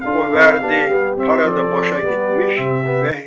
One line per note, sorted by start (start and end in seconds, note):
0.00 0.32 D4
0.00 0.31 F4
0.00 0.60 A4
0.00 1.13 F5
0.31 0.61 C4
0.31 0.59 E4
0.60 0.89 B3
0.60 0.89 D4
0.60 1.44 G4
0.89 1.16 G3
0.89 1.17 B3
1.16 1.43 C4
1.16 2.03 C4
1.16 1.45 E5
1.43 1.99 F3
1.43 1.98 A4
1.43 2.56 D5
1.98 2.58 G3
1.98 2.55 B3
1.98 3.11 G4
2.55 3.12 C3
2.55 2.84 C4
2.55 3.12 E5
2.85 3.12 B3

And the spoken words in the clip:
o verdiği para da boşa gitmiş ve